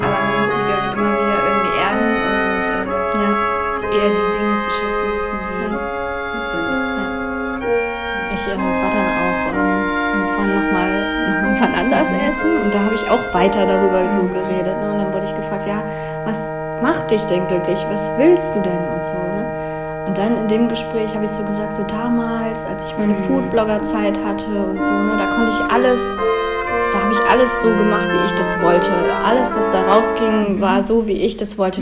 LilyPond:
<<
  \new Staff \with { instrumentName = "oboe" } { \time 4/4 \tempo 4 = 63 cis''8 dis''8 e''4 fis''4 e''4 | dis''2 f''2 | g''4 gis''4 f''4 g''4~ | g''4 f''2 g''4~ |
g''1~ | g''1~ | g''2 f''4 dis''4 | d''4 c''4 ais'4 a'4 | }
  \new Staff \with { instrumentName = "trumpet" } { \time 4/4 gis'4 cis''4 dis''4 cis''4 | c''2 cis''2~ | cis''4 c''4 ais'2 | c''2 ais'2~ |
ais'1~ | ais'1~ | ais'2.~ ais'8 c''8~ | c''8 ais'4 a'4 g'16 f'16 e'4 | }
  \new Staff \with { instrumentName = "trombone" } { \time 4/4 e'8 fis'8 gis'4 a'4 gis'4~ | gis'1 | ais'4 dis'4 f'4 dis'4~ | dis'2 d'4 dis'4~ |
dis'1~ | dis'1~ | dis'2 f'4 g'8 f'8~ | f'4.~ f'16 dis'16 d'8 e'16 d'16 cis'4 | }
  \new Staff \with { instrumentName = "tuba" } { \time 4/4 cis4 cis'4 c'4 cis'4 | gis2 cis'4 c'4 | ais4 c'4 d'4 dis'4 | c'4 gis4 ais4 dis4~ |
dis1~ | dis1~ | dis4 dis'4 d'4 g8 a8 | ais4 f4 g4 a4 | }
>>